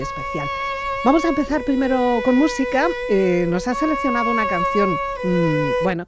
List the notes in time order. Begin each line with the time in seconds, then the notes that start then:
0.00 C#5
1.51 B4
3.71 C#5
5.16 B4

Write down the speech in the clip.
especial. Vamos a empezar primero con música. Eh, nos ha seleccionado una canción, mm, bueno,